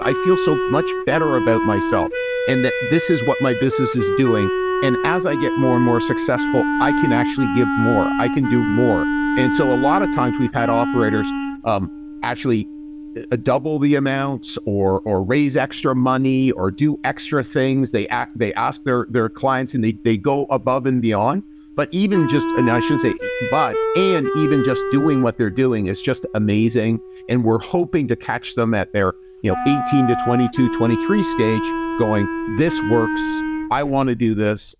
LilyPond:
\new Staff \with { instrumentName = "clarinet" } { \time 4/4 \tempo 4 = 57 fis'4 e'4 b'4. a'16 g'16 | fis'4 e'4 d'4 cis'4 | d'2 cis'4 d'4~ | d'1~ |
d'1~ | d'4 e'4 b'8 a'8 g'4 | fis'1 | b4 e'2 dis'4 | }